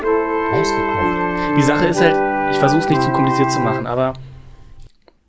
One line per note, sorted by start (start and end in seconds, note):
0.00 0.48 A3
0.00 0.96 E4
0.00 1.93 A4
0.00 1.94 C5
0.50 0.98 G3
0.96 1.46 F3
0.96 2.86 D4
1.46 1.93 D3
1.93 2.88 G3
1.93 3.83 G4
1.93 2.91 B4
2.88 3.83 C3
2.88 3.84 E4
2.88 3.87 C5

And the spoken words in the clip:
Ausgekocht. Die Sache ist halt, ich versuche es nicht zu kompliziert zu machen, aber